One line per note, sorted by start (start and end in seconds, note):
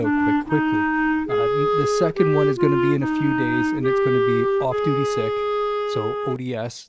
0.00 0.42 D4
0.46 1.26 D#4
1.26 2.10 G#4
2.15 2.55 G4
2.55 2.97 F4
2.97 3.81 D#4
3.81 4.65 G4
4.68 6.36 G#4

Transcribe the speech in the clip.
out quick, quickly. Uh, the second one is going to be in a few days, and it's going to be off duty sick. So ODS,